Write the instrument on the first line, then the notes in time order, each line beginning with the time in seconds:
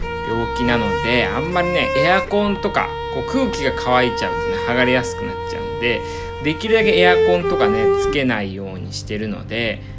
violin
0.02 A#4
1.51 C5
2.30 A#4
6.64 A4
7.41 G4